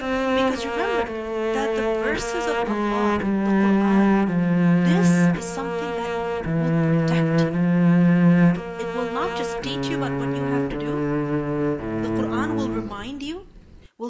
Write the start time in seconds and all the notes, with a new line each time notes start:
0.00 C4
0.53 A#3
1.06 A3
2.18 A#3
2.66 G#3
3.22 G3
4.27 F3
5.36 A#3
6.45 E3
7.52 F3
8.55 A#3
9.63 C#3
10.72 D3
11.79 A2